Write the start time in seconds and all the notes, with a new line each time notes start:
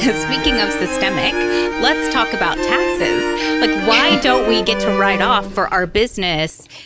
0.00 D#3 D#4 A#4 G5
0.45 D4
0.84 C4 C5 G#5
1.30 D4 F4 A#4
1.69 D#4 G5
2.54 F4 C5 A5
2.97 D4 A#4 A#5
3.37 D#4 G5
3.78 B3 D4 D5
4.03 F5
4.20 C4 D#4 G4 D#5
4.45 F4 A4
4.65 G3 G4 B4 D5